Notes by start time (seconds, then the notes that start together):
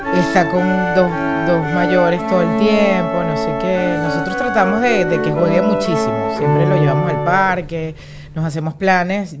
0.00 C#4 E4 A4 A5
0.54 D4 F#5
1.09 C#4 E4 G5
1.60 D4 F#5
2.16 A3 C#4 E5
3.74 D4 F#5
4.03 C#4
4.27 B3 C#4 C#5
4.54 A#3
4.81 B3 D4 F#4
5.09 A3
5.33 G3 B4 E5
5.84 A3 C#4 A4
6.37 D3 F#4 D5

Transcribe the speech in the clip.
Está con dos, dos mayores todo el tiempo, no sé qué. Nosotros tratamos de, de que juegue muchísimo. Siempre lo llevamos al parque, nos hacemos planes.